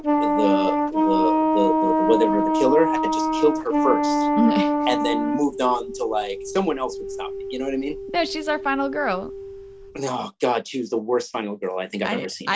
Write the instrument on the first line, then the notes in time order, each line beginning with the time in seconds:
saxophone
0.00 D4
0.90 D#4
3.67 D4
5.45 G4